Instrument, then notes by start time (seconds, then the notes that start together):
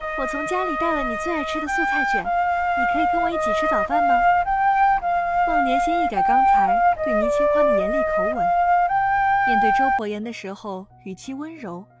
flute
0.00 D#5
1.66 G5
2.23 F5
3.31 D#5
3.89 F5
4.44 G5
5.00 F5
6.13 G5
6.67 F5
6.96 D#5
7.22 D5
7.78 D#5
8.34 F5
8.87 G5